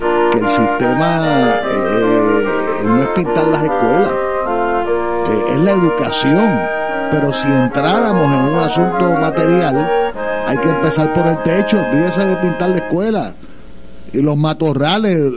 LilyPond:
<<
  \new Staff \with { instrumentName = "flute" } { \time 4/4 \tempo 4 = 148 ais'4 f''4 g''4 f''4 | dis''4 d''4 c''2 | ais'4 f''4 dis''4 f''4 | d''2. g''4~ |
g''2 gis''4 f''8 fis''8 | gis''4 fis''4 f''4 dis''8 f''8 | g''4 gis''2 g''4 | gis''1 | }
  \new Staff \with { instrumentName = "clarinet" } { \time 4/4 f'4 ais'4. dis''8 d''4~ | d''8 c''4 ais'4 a'16 g'16 a'4 | f'4 g'2 f'4~ | f'2 ais'2~ |
ais'2 c''4 gis'4 | cis''4. gis'4 ais'8 c''4 | cis''4 c''4 ais'2 | c''1 | }
  \new Staff \with { instrumentName = "trombone" } { \time 4/4 d'4 f'4 dis'4 ais'8 gis'8 | g'4 f'4 g'4 f'8 dis'8 | d'2 c'2 | ais2 f'4 dis'4~ |
dis'2. cis'8 dis'8 | f'4. dis'8 f'8 fis'8 gis'4 | ais'4 dis'4 f'4 dis'4~ | dis'1 | }
  \new Staff \with { instrumentName = "bassoon" } { \time 4/4 ais4 d'4 dis'4 ais4 | c'4 d'4 dis'4 f'4 | ais4 b4 c'4 a4 | ais2. dis'4~ |
dis'4 cis'4 c'4 cis'8 c'8 | ais8 gis8 ais8 c'8 cis'4 c'4 | ais4 gis4 cis'4 dis'4 | gis1 | }
>>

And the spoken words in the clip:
que el sistema eh, no es pintar las escuelas eh, es la educación. Pero si entráramos en un asunto material, hay que empezar por el techo, olvídese de pintar la escuela. Y los matorrales,